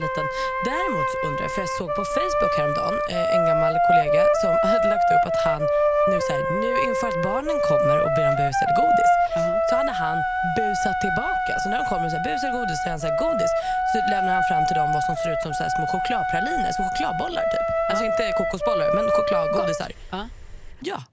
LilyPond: \new Staff \with { instrumentName = "flute" } { \time 4/4 \tempo 4 = 97 c''2. d''4~ | d''4 e''4 f''8 d''8 e''4 | f''8 e''8 d''4 c''2 | d''4 e''8 f''16 g''16 f''4 e''4 |
fis''1~ | fis''4 e''4 fis''2~ | fis''8 e''8 fis''2. | e''2 d''2 | }